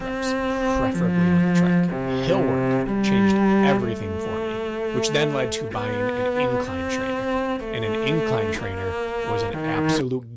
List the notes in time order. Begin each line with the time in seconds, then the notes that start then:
0.00 C4
0.94 F3
1.90 C3
2.86 G3
3.80 A3
5.73 B3
6.65 C4
7.60 A3
8.58 A#3
9.53 D#3